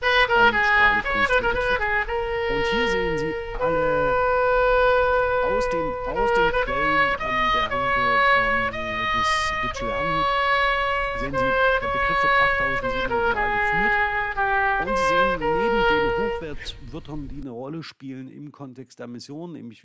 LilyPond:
\new Staff \with { instrumentName = "oboe" } { \time 4/4 \tempo 4 = 117 b'8 ais'8 gis'4 cis''8 b'16 ais'16 b'8 gis'8 | ais'2. b'4~ | b'1 | ais'8. b'16 cis''4 dis''4 cis''4~ |
cis''4 dis''2 cis''4~ | cis''2 c''4 cis''4~ | cis''4 c''8 ais'8 gis'2 | g'4 c''4 ais'2 | }